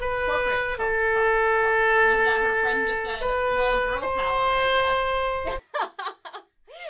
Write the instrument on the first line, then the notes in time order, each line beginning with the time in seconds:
oboe
0.00 B4
0.77 A4
3.20 B4
4.01 C5